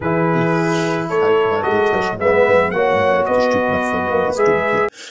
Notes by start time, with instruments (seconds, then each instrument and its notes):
0.00 tuba E3, trombone E4, horn G#4, trumpet B4
1.08 tuba A3, horn A4, trumpet C#5
1.61 tuba G#3, trombone F#4, trumpet D#5
1.92 tuba F#3
2.18 tuba G#3, trombone B3, horn B4, trumpet E5
2.70 tuba A#3, trombone F#4, horn C#5, trumpet F#5
3.25 tuba B3, horn B4, trumpet D#5
4.10 tuba A#3
4.36 tuba G#3, trombone G#4, trumpet E5